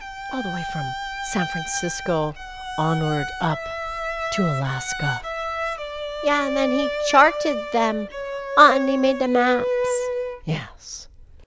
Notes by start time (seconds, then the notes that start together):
0.00 G5
2.35 F#5
3.48 E5
4.65 F#5
5.23 E5
5.77 D5
8.11 C#5
9.25 B4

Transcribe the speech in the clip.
all the way from San Francisco onward up to Alaska. Yeah, and then he charted them and he made the maps. Yes.